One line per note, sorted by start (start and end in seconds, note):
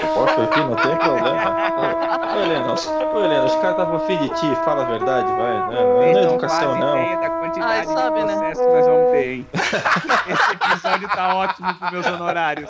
0.00 0.71 D#4
0.71 2.85 E4
2.85 4.28 D#4
4.30 5.00 E4
5.00 5.71 F#4
5.71 6.42 B3
6.42 7.84 E4
7.84 8.54 D#4
8.54 9.25 B3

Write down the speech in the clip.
Posso aqui, não tem problema. Ô, Helena, os, ô, Helena, os caras estavam afim de ti, fala a verdade, vai, né? Não é, é educação, não. ideia da quantidade Ai, sabe, de né? processo que nós vamos ter, hein? Esse episódio tá ótimo pros meus honorários.